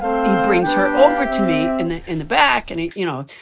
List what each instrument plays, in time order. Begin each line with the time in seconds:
0.00 bassoon A3, clarinet C4, oboe C5, flute F5
0.61 bassoon B3, clarinet D4, oboe G4, flute G5
0.94 flute F5
1.24 clarinet C4, bassoon C4, flute E5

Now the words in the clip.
he brings her over to me in the in the back, and he, you know,